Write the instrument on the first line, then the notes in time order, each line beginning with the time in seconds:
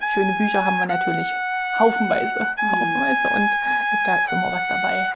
trumpet
0.00 G#5
0.88 F#5
2.56 G#5
4.28 F#5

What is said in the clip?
schöne Bücher haben wir natürlich haufenweise, mhm. haufenweise und da ist immer was dabei,